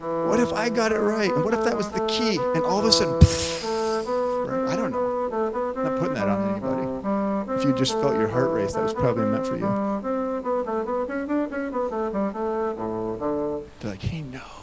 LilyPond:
\new Staff \with { instrumentName = "bassoon" } { \time 4/4 \tempo 4 = 141 e2 gis4 b8 a8 | gis8 a4 b4 e4.~ | e8 a4 b4 c'4 b8~ | b8 a8 b8 c'4 g4 c8~ |
c8 g4 c'4 a4 e8~ | e8 a8 b8 c'4 g4 c'8~ | c'8 b8 a8 b8 cis'8 d'8 cis'8 b8 | a8 g8 a4 a,4 d4 | }